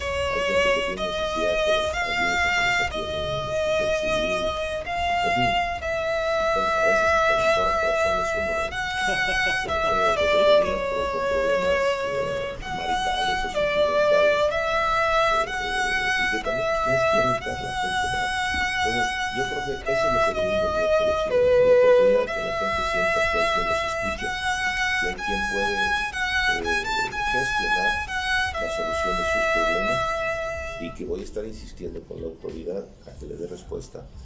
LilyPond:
\new Staff \with { instrumentName = "violin" } { \time 4/4 \tempo 4 = 62 cis''4 dis''4 f''4 dis''4~ | dis''4 f''4 e''2~ | e''4 fis''4 e''8 d''8 cis''4~ | cis''4 fis''4 d''4 e''4 |
fis''4 e''4 fis''2~ | fis''8 e''8 dis''4 b'4 e''4~ | e''4 fis''4 gis''4 fis''8 gis''16 a''16 | gis''4 fis''8 e''2~ e''8 | }